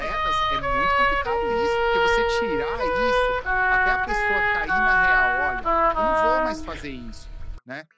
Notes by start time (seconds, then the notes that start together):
0.00 D#5
0.62 C#5
1.25 A#4
2.78 B4
3.45 F#4
4.07 G#4
4.67 F#4
5.64 E4
5.93 D#4